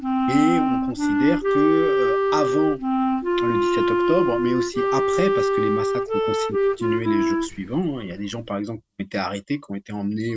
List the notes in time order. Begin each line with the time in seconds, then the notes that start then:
0.00 C4
0.96 D4
1.41 G4
2.78 C4
3.22 F4
4.73 G4
6.07 A4
6.51 G4
6.79 F4
7.01 E4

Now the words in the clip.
Et on considère que euh, avant le 17 octobre, mais aussi après, parce que les massacres ont continué les jours suivants. Hein. Il y a des gens, par exemple, qui ont été arrêtés, qui ont été emmenés